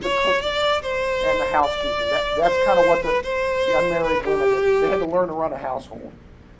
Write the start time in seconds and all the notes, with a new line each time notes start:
0.02 C#5
0.41 D5
0.82 C5
1.62 D5
2.42 C5
3.02 B4
3.23 C5
4.03 B4
4.25 G4